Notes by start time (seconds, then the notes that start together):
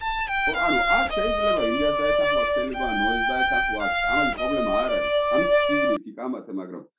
0.00 A5
0.27 G5
0.54 F5
1.10 D#5
1.59 D5
2.73 G5
3.79 F5
4.37 D#5
4.89 D5